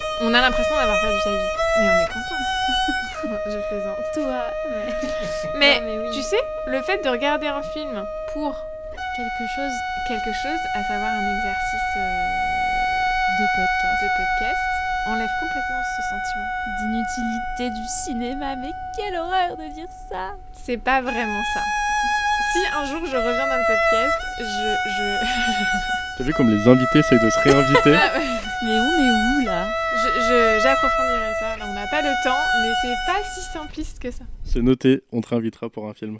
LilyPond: \new Staff \with { instrumentName = "violin" } { \time 4/4 \tempo 4 = 57 dis''4. e''8 fis''4 dis''4~ | dis''1~ | dis''8 fis''2.~ fis''8~ | fis''1~ |
fis''1 | gis''2 e''4 fis''4~ | fis''4 e''2 fis''4 | e''2 fis''2 | }